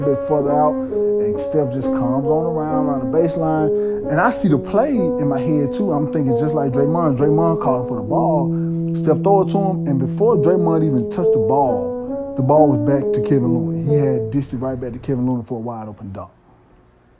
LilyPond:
\new Staff \with { instrumentName = "tuba" } { \time 4/4 \tempo 4 = 134 cis'4 c'4 gis4 cis'4 | c'4 ais4 c'4 cis'4 | gis4 cis'4 fis4 b4~ | b2 ais4 b4 |
gis4 b4 e2~ | e2. gis4~ | gis4 a4 b4 cis'4 | d'4 gis4 e4 a4 | }